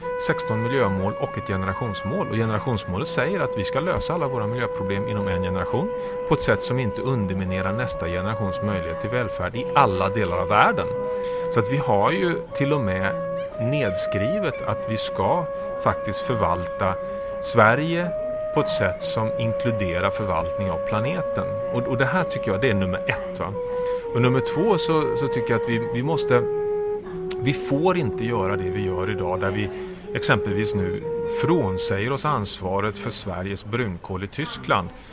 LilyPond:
\new Staff \with { instrumentName = "horn" } { \time 4/4 \tempo 4 = 60 b'4 cis''2 b'4~ | b'2.~ b'8 cis''8~ | cis''4. b'2~ b'8~ | b'8 cis''4 dis''4 cis''4.~ |
cis''2 dis''4 cis''4~ | cis''2.~ cis''8 b'8 | ais'2 gis'4 fis'4~ | fis'2 gis'4 ais'4 | }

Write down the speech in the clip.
16 miljömål och ett generationsmål. Och generationsmålet säger att vi ska lösa alla våra miljöproblem inom en generation på ett sätt som inte underminerar nästa generations möjlighet till välfärd i alla delar av världen. Så att vi har ju till och med nedskrivet att vi ska faktiskt förvalta Sverige på ett sätt som inkluderar förvaltning av planeten. Och, och det här tycker jag det är nummer ett. Va? Och nummer två så, så tycker jag att vi, vi måste vi får inte göra det vi gör idag där vi exempelvis nu frånsäger oss ansvaret för Sveriges brunkol i Tyskland